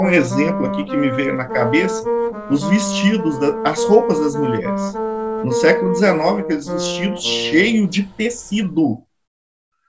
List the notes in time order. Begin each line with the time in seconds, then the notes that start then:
0.00 F3
0.28 G3
0.87 C4
1.48 A3
2.02 A#3
2.31 G#3
2.59 G3
3.15 A3
3.74 A#3
4.31 A3
4.63 G3
4.92 A3
5.47 A#3
6.03 D#3
6.66 F3
7.21 A#2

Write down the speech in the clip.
um exemplo aqui que me veio na cabeça os vestidos, as roupas das mulheres. No século XIX, aqueles vestidos cheios de tecido.